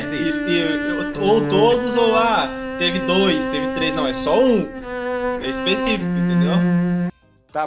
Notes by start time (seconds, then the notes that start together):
0.00 D4
1.14 D3
1.73 B3
2.30 C4
4.83 B3
5.44 C4
5.99 F3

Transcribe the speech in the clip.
dizer isso. E, ou todos, ou ah, teve dois, teve três, não, é só um. É específico, entendeu? Tá,